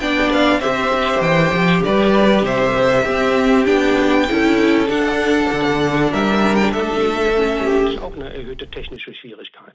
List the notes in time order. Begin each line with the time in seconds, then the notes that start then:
0.00 B3 D4 D5 G5
0.32 F5
0.59 C4 G4 C5 E5
1.20 E3 G5
1.51 F3
1.84 G3 B4 D5
2.43 C3 C5 E5
3.03 C4 G4
3.65 B3 D4 G5
4.29 C#4 E4 A4
4.86 D4 F#5
5.52 D3
6.11 G3 A#4 E5
6.55 G5
6.72 A3 A4 E5
7.35 C#4
7.64 G4